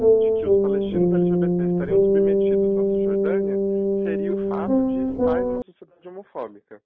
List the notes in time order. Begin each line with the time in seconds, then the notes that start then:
0.00 A3
0.45 G3
0.94 F3
1.89 G3
4.67 C4
5.18 B3